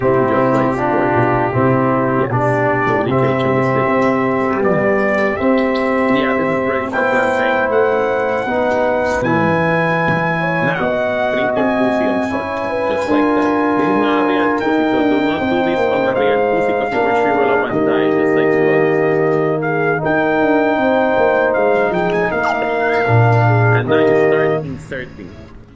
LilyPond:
<<
  \new Staff \with { instrumentName = "trumpet" } { \time 4/4 \tempo 4 = 78 g'2. d''4 | e''2 d''4 e''4~ | e''4 g''4 fis''2 | gis''2 fis''4 gis''4~ |
gis''2. g''4~ | g''4 f''2 dis''4~ | dis''4. f''8 g''2 | f''8 g''16 gis''16 f''2 dis''4 | }
  \new Staff \with { instrumentName = "horn" } { \time 4/4 e'4 f'4 e'4 g'4~ | g'1~ | g'4 c''2 b'4~ | b'4. cis''8 dis''2 |
cis''8 b'8 ais'2. | c''2 ais'8 gis'8 g'4~ | g'4. gis'8 ais'4 c''4~ | c''8 gis'8 ais'4. gis'8 g'4 | }
  \new Staff \with { instrumentName = "trombone" } { \time 4/4 c'4 d'4 c'4 d'4 | c'2 g4 c'4~ | c'4 e'2 dis'4 | e'2 fis'2 |
e'4 f'2 dis'4~ | dis'2 d'4 ais4~ | ais2 dis'2~ | dis'2 d'4 ais4 | }
  \new Staff \with { instrumentName = "tuba" } { \time 4/4 c4. b,8 c4 b,4 | c4 c'4 b4 c'4~ | c'4 b4 a4 b4 | e2 b4 c'4 |
cis'4 d'2 dis'8 d'8 | c'8 ais8 gis4 ais4 dis4~ | dis2 dis'8 d'8 c'8 ais8 | gis8 f8 ais4 ais,4 dis4 | }
>>